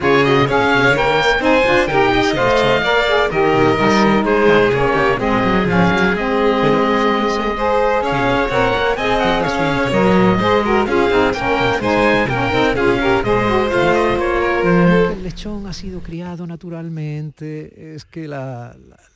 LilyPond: <<
  \new Staff \with { instrumentName = "oboe" } { \time 4/4 \tempo 4 = 127 cis''8 dis''8 f''4 g''4 gis''4 | g''4 f''2 dis''4~ | dis''4 c''4 cis''4 dis''4 | f''4 dis''2.~ |
dis''4 f''4 fis''4 gis''8 fis''8 | f''4 dis''2 f''4 | g''4 gis''4 g''4 f''4 | dis''4 f''8 dis''8 cis''4 c''4 | }
  \new Staff \with { instrumentName = "violin" } { \time 4/4 gis'4 cis''2 c''4 | ais'8 dis''4. d''4 ais'4~ | ais'4 gis'4. g'8 gis'4~ | gis'1 |
c''4 cis''2 dis''4 | cis''2 c''8 ais'8 gis'4 | ais'4 c''4 ais'4 gis'8 ais'8 | c''2~ c''8 ais'4 a'8 | }
  \new Staff \with { instrumentName = "saxophone" } { \time 4/4 f'8 fis'8 gis'4 ais'4 dis'8 f'8 | g'4 c''4 ais'8 gis'8 g'4 | dis'2 cis'4 c'4 | cis'4 c'2. |
gis'2 ais'4 gis'4~ | gis'4 ais'4 gis'8 fis'8 f'8 dis'8 | cis'4 dis'4 cis'8 dis'8 f'8 g'8 | gis'8 fis'8 f'2. | }
  \new Staff \with { instrumentName = "cello" } { \time 4/4 cis4 cis'4 ais4 c'8 d'8 | dis'4 a4 ais4 dis4 | g4 gis4 ais4 gis8 fis8 | f8 fis8 gis2.~ |
gis4 cis'4 c'8 ais8 c'4 | cis'4 fis4 gis4 cis'8 c'8 | ais4 gis4 ais8 c'8 cis'4 | gis4 a4 ais4 f4 | }
>>